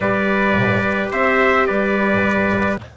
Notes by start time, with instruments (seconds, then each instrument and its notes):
0.00 bassoon G3, viola G4, trumpet B4 D5
1.11 bassoon C4, trumpet C5 E5
1.66 bassoon G3, trumpet B4 D5